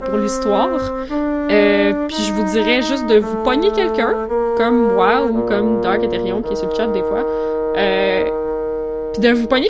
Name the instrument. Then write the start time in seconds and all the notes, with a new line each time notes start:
bassoon
0.00 C4
1.09 D4
2.10 D#4
3.21 A3
4.28 A#3
5.32 A#2
6.42 D#3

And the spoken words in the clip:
pour l'histoire. Euh, puis je vous dirais juste de vous pogner quelqu'un, comme moi ou comme Dark Ethereum qui est sur le chat des fois, euh, puis de vous pogner